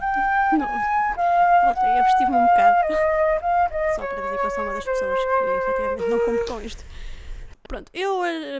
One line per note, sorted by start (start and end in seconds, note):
0.00 0.57 G5
0.58 1.14 G#5
1.16 1.73 F5
1.73 2.30 F#5
2.31 2.82 F5
2.82 3.39 D#5
3.41 3.69 F5
3.70 3.98 D#5
4.00 4.84 C#5
4.85 5.97 C5
5.97 6.54 A#4